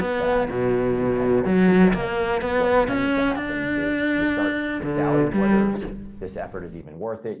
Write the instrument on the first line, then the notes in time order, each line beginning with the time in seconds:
cello
0.00 B3
0.50 B2
1.44 F#3
1.93 A#3
2.41 B3
2.87 C#4
3.35 D4
4.83 D3
5.32 G3